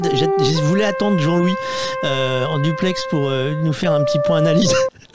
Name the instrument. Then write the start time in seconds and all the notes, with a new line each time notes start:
horn
0.00 G4
0.53 C5
3.84 D5
4.64 C5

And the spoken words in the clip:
De, je, voulais attendre Jean-Louis euh, en duplex pour euh, nous faire un petit point analyse.